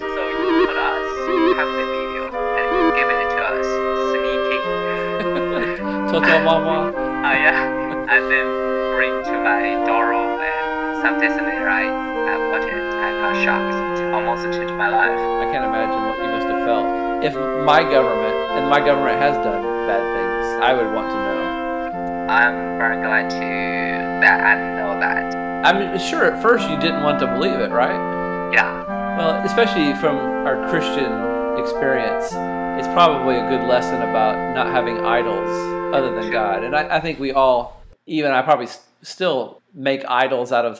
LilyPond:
<<
  \new Staff \with { instrumentName = "flute" } { \time 4/4 \tempo 4 = 52 dis''2 f''4 dis''8 d''8 | dis''4 d''4 c''4 dis''4 | f''4 g''2 gis''4~ | gis''4 g''4 f''4 e''4 |
f''4 g''4. f''4.~ | f''2. e''4 | d''2 c''4 d''8 e''8 | f''2 c''2 | }
  \new Staff \with { instrumentName = "oboe" } { \time 4/4 ais'4 c''4 d''4 c''4~ | c''4 b'4 g'4 c''4~ | c''8 ais'4. c''2~ | c''4 cis''8 c''4 ais'8 c''4~ |
c''4 d''4 c''4 a'4~ | a'2. e'4 | a'4 g'4. f'4 g'8 | a'1 | }
  \new Staff \with { instrumentName = "clarinet" } { \time 4/4 g'2 gis'4 g'4 | gis'8 f'8 d'8 dis'16 f'16 dis'4 g'4 | f'4 dis'2 f'4~ | f'4. e'8 f'4 g'4 |
f'2 e'4 c'4~ | c'1~ | c'4 ais4 c'4. ais8 | c'2 f'2 | }
  \new Staff \with { instrumentName = "bassoon" } { \time 4/4 dis'4 c'4 b4 c'4 | f4 g4 c4 c'4 | d'4 dis'8 d'8 c'8 ais8 gis8 g8 | f4 ais8 c'8 cis'4 c'8 ais8 |
a4 ais4 c'4 f4~ | f2. g4 | f4 g4 a4 ais4 | f1 | }
>>